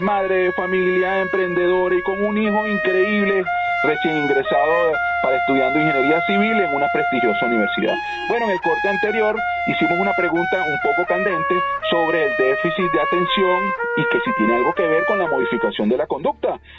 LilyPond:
\new Staff \with { instrumentName = "trumpet" } { \time 4/4 \tempo 4 = 122 cis''1~ | cis''4 dis''2 f''4 | fis''4 dis''4 f''2~ | f''1 |
gis''4 ais''8 gis''4 fis''8 f''4~ | f''4 fis''4 f''8 dis''8 cis''4 | dis''2 cis''4 c''4 | ais'4 c''4 d''4 ais'4 | }